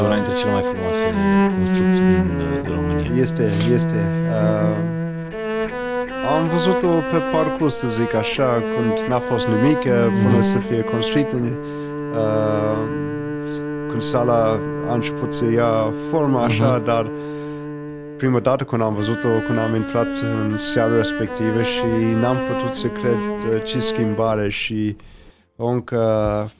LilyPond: \new Staff \with { instrumentName = "cello" } { \time 4/4 \tempo 4 = 79 b4 a8 g8 fis4 cis8 d8 | e2. a8 b8 | c'8 b8 c'4 ais4 a4 | b4 g4 a4 d4~ |
d1~ | d1~ | d4 d'4 cis'4 d'4 | b4 c'4 gis4 a4 | }